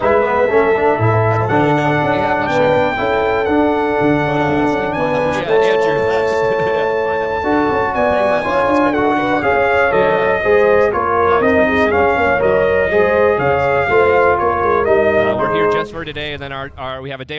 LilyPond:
<<
  \new Staff \with { instrumentName = "trumpet" } { \time 4/4 \tempo 4 = 121 e''2. fis''4~ | fis''4 g''2 fis''4~ | fis''2 gis''4 a''4~ | a''1 |
gis''2 fis''4 f''4 | dis''2 cis''4 dis''4 | f''4 dis''2 f''4~ | f''4 cis''4 dis''4 c''4 | }
  \new Staff \with { instrumentName = "horn" } { \time 4/4 b'4 a'2.~ | a'4 b'4 a'2~ | a'2 b'4 cis''4~ | cis''2. a'4 |
d''4 cis''4 a'8 b'8 cis''4~ | cis''4 c''4 ais'4. gis'8~ | gis'8 cis''4. c''4 cis''4 | c''4 ais'2 gis'4 | }
  \new Staff \with { instrumentName = "trombone" } { \time 4/4 e'8 b8 cis'8 d'8 e'4 d'4~ | d'2 e'4 d'4~ | d'2. e'4~ | e'2. fis'4~ |
fis'4 f'4 fis'4 gis'4 | a'4 gis'4 f'4 dis'4 | cis'4 ais'4 gis'2 | f'2 dis'2 | }
  \new Staff \with { instrumentName = "tuba" } { \time 4/4 gis4 a4 a,4 d4 | cis'4 b4 cis'4 d'4 | d4 d'8 cis'8 b4 a4~ | a2. d'8 cis'8 |
b4 cis'8 d'4. cis'4 | fis4 gis4 ais4 c'4 | cis'8 ais8 fis4 gis4 cis4 | a4 ais8 gis8 g4 gis4 | }
>>